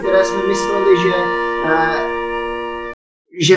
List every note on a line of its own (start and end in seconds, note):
0.00 2.93 A#3
0.00 2.93 F4
0.00 2.93 D5
0.00 2.93 A#5